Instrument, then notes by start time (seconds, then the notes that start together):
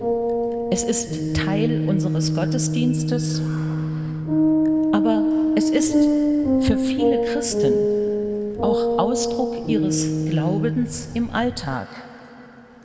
tuba
0.00 A#3
1.07 D#3
4.27 D#4
5.90 D4
6.44 C4
6.98 A#3
7.50 G#3
8.58 A#3
9.64 D#3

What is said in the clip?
Es ist Teil unseres Gottesdienstes, aber es ist für viele Christen auch Ausdruck ihres Glaubens im Alltag.